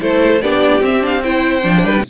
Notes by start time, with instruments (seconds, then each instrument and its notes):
0.00 cello A3, viola E4, violin A4 C5
0.41 cello B3, viola D4, violin G4 D5
0.81 viola C4, cello C4, violin E5
1.01 viola D4, violin F5
1.22 viola E4, violin C5 G5
1.61 cello F3, viola D4
1.84 cello G3, violin B4